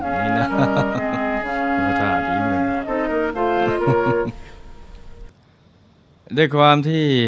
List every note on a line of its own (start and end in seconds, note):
0.00 0.48 C#4
0.00 0.95 C#4
0.00 0.49 G#4
0.00 0.47 F5
0.49 0.95 G3
0.49 0.96 A#4
0.49 1.45 D#5
0.95 1.40 G#3
0.95 1.42 C4
0.95 2.86 G#4
1.40 2.35 C#3
1.40 2.84 C#4
1.40 2.83 F5
2.37 2.85 C#4
2.83 3.09 C4
2.83 3.33 D#4
2.83 3.08 A4
2.83 3.30 D#5
3.08 3.32 A#3
3.08 3.31 A#4
3.33 3.78 A3
3.33 4.28 F4
3.33 3.79 C5
3.33 3.67 F5
3.67 3.79 D#5
3.78 4.25 A#3
3.78 4.27 A#4
3.78 4.29 C#5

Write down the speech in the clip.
นี่นะก็ท่าดีเหมือนด้วยความที่